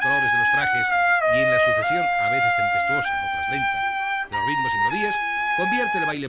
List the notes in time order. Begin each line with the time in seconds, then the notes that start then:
0.00 G#5
0.61 F#5
0.91 F5
1.21 D#5
1.81 F5
3.04 G5
4.32 A#5
4.90 G#5